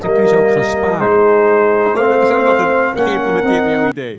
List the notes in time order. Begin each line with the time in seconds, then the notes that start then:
0.00 G3 A#3 A#4 D#5
0.98 G#3 D#4 G#4 C5
1.94 A3 C4 C5 F5
2.95 A#3 C#4 A#4 F#5
3.42 C4 D#4